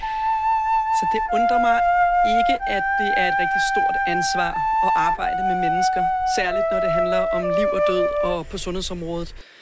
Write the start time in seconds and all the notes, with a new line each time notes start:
0.00 A5
1.28 F5
2.59 G5
4.51 A5
5.17 F#5
6.46 E5
7.42 D5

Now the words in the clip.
Så det undrer mig ikke, at det er et rigtig stort ansvar at arbejde med mennesker, særligt når det handler om liv og død og på sundhedsområdet.